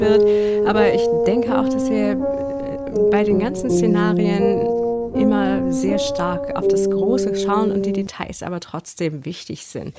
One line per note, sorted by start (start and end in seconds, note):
0.00 0.70 G#3
0.75 1.47 A#3
1.47 2.19 C4
2.19 2.92 C#4
2.92 3.29 G#3
3.30 3.67 F#3
3.68 4.39 F3
4.39 5.12 A#3
5.14 5.87 C4
5.87 6.60 C#4
6.60 8.06 G3